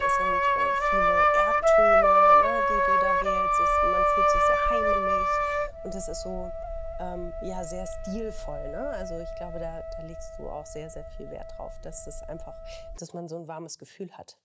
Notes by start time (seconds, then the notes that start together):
0.00 C#5
0.80 D5
1.62 E5
2.02 D5
2.43 C#5
3.24 D5
5.67 E5